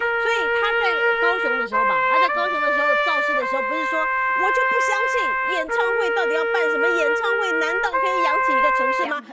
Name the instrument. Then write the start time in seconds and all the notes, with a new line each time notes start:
trumpet
0.00 A#4
1.72 C5
2.27 D5
3.41 C5
5.69 A#4
7.92 C5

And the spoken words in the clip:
所以他在高雄的时候吧，他在高雄的时候造势的时候，不是说我就不相信演唱会到底要办什么演唱会？难道可以养起一个城市吗？